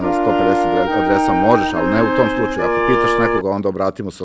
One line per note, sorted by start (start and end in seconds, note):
0.00 0.86 D4
0.00 0.86 F4
0.00 1.72 A#4
0.00 0.86 F5
0.86 1.73 D#4
0.86 2.57 D#4
0.86 1.71 G5
1.73 2.59 C4
1.73 2.57 C5
1.73 3.41 G#5
2.57 3.41 A#3
2.57 3.41 F4
2.57 3.41 D5